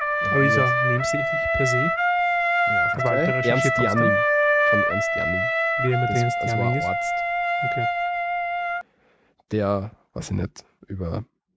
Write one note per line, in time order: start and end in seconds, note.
0.00 0.98 D5
0.99 1.97 E5
1.97 2.95 F5
2.98 3.95 E5
3.95 4.90 D5
4.90 5.88 E5
5.91 8.81 F5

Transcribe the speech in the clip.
Aber ist ich er nebensächlich per se, Ich weiß es Ernst. Janning. Von Ernst Janning. Wie er mit Das, den das war ein? Arzt, Okay. der, weiß ich nicht, über